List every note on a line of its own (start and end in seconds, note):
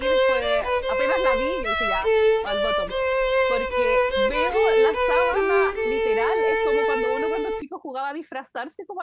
0.01 0.41 C5
0.41 0.61 D5
0.64 0.81 B4
0.81 1.63 C5
1.63 2.03 E5
2.03 2.44 A4
2.46 2.87 D5
2.90 3.69 C5
3.69 4.10 B4
4.10 4.31 C5
4.31 4.52 B4
4.53 4.93 A4
4.93 5.33 B4
5.33 5.75 G4
5.75 7.60 A4